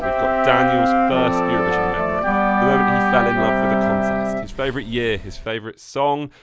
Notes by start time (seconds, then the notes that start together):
0.00 C4 G4 E5
0.56 F5
1.10 F3 A4 D5
1.66 B3
1.96 A3
2.22 G3 B3 G4
3.31 C3 G3 E5